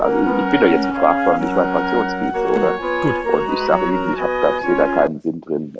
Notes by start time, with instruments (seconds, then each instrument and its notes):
0.00 bassoon A#3, clarinet C#4, oboe A#4, flute F#5
0.25 bassoon B3
0.46 bassoon C#4
0.92 bassoon C#3, oboe G#4, flute F5
1.38 bassoon F#3, oboe A#4, flute F#5
2.30 bassoon A#3, clarinet F#4, oboe C#5
2.76 bassoon B3, clarinet F4, flute G#5
3.23 bassoon A#3, clarinet F#4, flute A#5
3.45 bassoon G#3, oboe B4
3.70 bassoon F#3, oboe C#5
3.92 oboe A#4
4.15 bassoon B3, oboe D#5, flute G#5
4.61 bassoon C#4, clarinet F4, oboe C#5
4.88 oboe G#4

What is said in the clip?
Also ich bin doch jetzt gefragt worden, ich war ein Fraktionsvize, oder? Ja. Gut. Und ich sage Ihnen, ich habe da sehe da keinen Sinn drin.